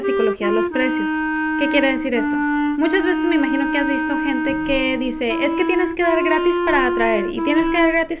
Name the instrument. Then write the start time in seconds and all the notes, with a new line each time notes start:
clarinet
0.00 G4
0.39 F4
0.69 D#4
2.11 D4
2.78 D#4
5.26 E4
5.97 F4
7.34 E4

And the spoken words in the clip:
psicología de los precios. ¿Qué quiere decir esto? Muchas veces me imagino que has visto gente que dice, es que tienes que dar gratis para atraer y tienes que dar gratis